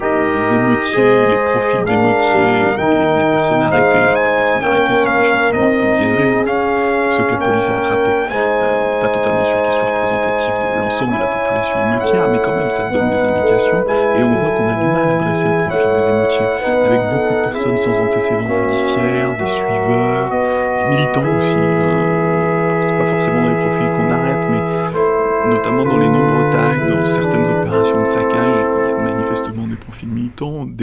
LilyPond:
<<
  \new Staff \with { instrumentName = "trumpet" } { \time 4/4 \tempo 4 = 65 dis''2 f''4 g''4 | f''8 gis''8 g''8 f''8 dis''4 f''4 | g''4 gis''2.~ | gis''4 fis''2 gis''4~ |
gis''4 fis''2 e''4~ | e''2 dis''4 e''4~ | e''2. c''4 | b'2 a'2 | }
  \new Staff \with { instrumentName = "horn" } { \time 4/4 ais'4 c''4 ais'2 | c''4 ais'4. gis'4. | ais'4 c''2. | cis''2 b'4. a'8 |
b'8 gis'8 cis''4 b'8 a'8 gis'4 | fis'4 ais'4 b'2~ | b'2.~ b'8 a'8~ | a'4 gis'4 e'2 | }
  \new Staff \with { instrumentName = "trombone" } { \time 4/4 g'4 gis'4 d'4 dis'4~ | dis'4 cis'4 dis'4 cis'4~ | cis'4 dis'2. | e'2 dis'4 e'4~ |
e'2 dis'4 e'4 | cis'4 fis'2 gis'4~ | gis'2. e'4 | f'4 e'8 d'8 c'2 | }
  \new Staff \with { instrumentName = "tuba" } { \time 4/4 dis'4 gis4. g8 dis4 | gis4 ais4 c'4 cis'4 | ais4 gis2. | cis'4 a4 b8 a8 gis8 fis8 |
e4 a4 b4 cis'4 | ais4 fis4 b4 e4~ | e2. a4 | d4 e4 a2 | }
>>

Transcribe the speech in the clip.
les émeutiers, les profils d'émeutiers et les personnes arrêtées, alors les personnes arrêtées c'est un échantillon un peu biaisé, hein, c'est ceux que la police a attrapés. Euh, on n'est pas totalement sûr qu'ils soient représentatifs de l'ensemble de la population émeutière, mais quand même ça donne des indications. Et on voit qu'on a du mal à dresser le profil des émeutiers, avec beaucoup de personnes sans antécédents judiciaires, des suiveurs, des militants aussi. Hein. Alors c'est pas forcément dans les profils qu'on arrête, mais notamment dans les nombreux tags, dans certaines opérations de saccage, il y a manifestement des profils militants,